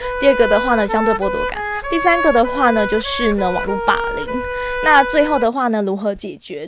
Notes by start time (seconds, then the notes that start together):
0.00 B4
0.88 A4
1.21 B4
1.54 G#4
1.82 C#5
2.43 B4
3.03 C#5
3.37 B4
3.67 A#4
4.26 B4